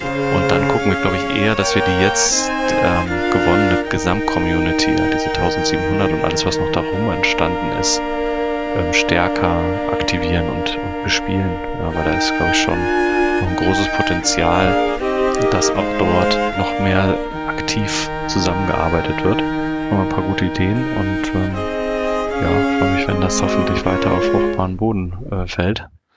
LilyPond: <<
  \new Staff \with { instrumentName = "violin" } { \time 4/4 \tempo 4 = 78 f''2 g''4 gis''4 | f''4 g''2.~ | g''4 f''2.~ | f''2.~ f''8 g''8~ |
g''8 gis''4 g''4 f''4 dis''8~ | dis''8 f''2 g''4.~ | g''1 | dis''4 f''4 dis''4 cis''4 | }
  \new Staff \with { instrumentName = "violin" } { \time 4/4 c''4 cis''2 c''4 | ais'1~ | ais'1~ | ais'1~ |
ais'2. gis'8 g'8~ | g'8 c''4 ais'2~ ais'8~ | ais'1 | gis'2~ gis'8 fis'8 f'4 | }
  \new Staff \with { instrumentName = "viola" } { \time 4/4 gis'2 ais'4 dis'4 | f'4 dis'2.~ | dis'4 d'2.~ | d'2.~ d'8 dis'8~ |
dis'8 f'4 dis'4 d'4 dis'8~ | dis'4. d'4 dis'4.~ | dis'1~ | dis'4 cis'4 c'4 cis'8 f'8 | }
  \new Staff \with { instrumentName = "cello" } { \time 4/4 cis4 cis'4 ais4 c'4 | d'4 dis'2 dis4~ | dis4 ais2.~ | ais2.~ ais8 dis'8~ |
dis'8 d'4 dis'4 ais4 c'8 | ais8 gis4 ais4 dis4.~ | dis2. dis'4 | c'4 cis'4 gis4 ais8 gis8 | }
>>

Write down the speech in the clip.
Und dann gucken wir, glaube ich, eher, dass wir die jetzt ähm, gewonnene Gesamtcommunity, ja, diese 1700 und alles, was noch darum entstanden ist, ähm, stärker aktivieren und, und bespielen. Weil da ist, glaube ich, schon noch ein großes Potenzial, dass auch dort noch mehr aktiv zusammengearbeitet wird. Haben wir ein paar gute Ideen und ähm, ja, freue mich, wenn das hoffentlich weiter auf fruchtbaren Boden äh, fällt.